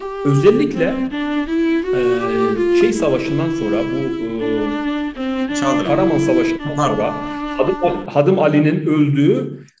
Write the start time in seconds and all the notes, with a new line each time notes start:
0.00 G4
0.73 C4
1.10 D4
1.47 E4
1.83 F#4
2.20 G4
2.56 F4
2.92 E4
4.40 D4
5.16 C4
5.48 D4
5.85 E4
6.59 D4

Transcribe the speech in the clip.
özellikle e, şey savaşından sonra bu e, Çaldıran. Karaman Savaşı'ndan sonra Hadım, Hadım Ali'nin öldüğü